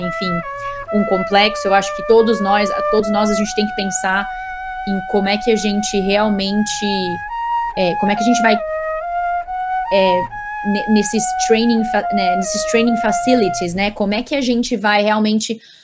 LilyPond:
\new Staff \with { instrumentName = "flute" } { \time 4/4 \tempo 4 = 140 e''4 cis''4 e''4 d''4~ | d''4 cis''4 d''4 e''4 | fis''1~ | fis''2. gis''4~ |
gis''4 ais''4 gis''4 f''4 | dis''4 f''4 fis''4 ais''4 | gis''2 fis''4 gis''8 fis''8 | f''4 dis''4 f''2 | }